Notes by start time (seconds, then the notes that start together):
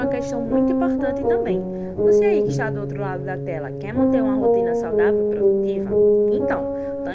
0.00 C#4
0.50 C4
0.98 C#4
1.23 A#3
1.46 F#3
1.97 G#3
2.46 C#3
3.95 C4
4.41 A#3
4.90 G#3
5.39 G3
5.89 G#3
6.38 C#4